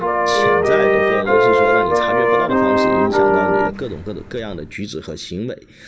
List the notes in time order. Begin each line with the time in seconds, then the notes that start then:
0.00 A#3 F4 A#4 D5
0.34 G#3
0.62 G3 G4 D#5
1.25 A3 F4 C5 F5
1.86 A#3 A#4 D5
2.47 C4 D#4 G4 C5
3.10 G3 D4 A#4